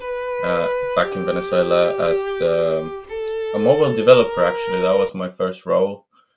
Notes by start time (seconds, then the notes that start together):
0.00 B4
1.01 G4
3.09 A4
4.09 A#4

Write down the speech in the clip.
uh, back in Venezuela as the a mobile developer. Actually, that was my first role,